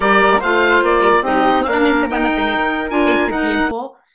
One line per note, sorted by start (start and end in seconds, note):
0.00 0.40 G3
0.00 0.40 G4
0.00 0.40 A#4
0.00 0.41 D5
0.40 0.82 A3
0.40 1.24 F4
0.40 1.01 C5
0.40 0.84 F5
0.82 1.21 A#3
0.82 1.24 D5
1.01 1.22 A#4
1.21 1.63 C4
1.21 1.65 D#4
1.21 1.64 G4
1.21 1.64 D#5
1.64 2.08 A#3
1.64 2.09 D4
1.64 3.71 A#4
1.64 2.06 F5
2.09 2.90 D#4
2.09 2.89 D#4
2.09 2.90 G5
2.89 3.28 D4
2.89 3.31 F4
2.89 3.31 G#5
3.28 3.70 D#4
3.28 3.71 D#4
3.28 3.71 F#5